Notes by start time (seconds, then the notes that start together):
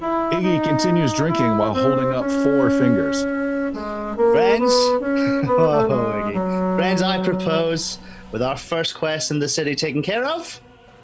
0.00 E4
0.41 D#4
1.27 E4
1.73 C4
2.19 C#4
3.74 G#3
4.16 A#3
4.58 B3
4.99 C#4
5.46 B3
5.71 A3
5.88 G#3
6.33 F#3